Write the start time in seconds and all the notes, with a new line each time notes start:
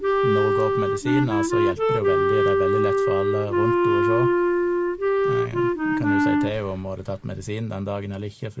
0.00 G4
1.01 D4
1.26 E4
1.48 F4
1.76 A4
2.01 G4
3.48 F4
4.98 G4
5.52 F4
5.75 D#4
6.00 D4